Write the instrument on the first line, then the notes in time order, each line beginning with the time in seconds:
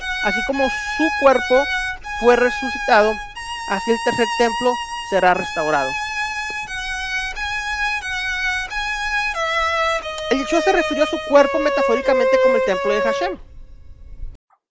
violin
0.00 F#5
0.52 G#5
1.30 F#5
2.03 G#5
3.35 A#5
5.34 G#5
6.67 F#5
7.36 G#5
8.01 F#5
8.70 G#5
9.34 E5
10.02 D#5
11.37 C#5
12.02 C5
12.69 C#5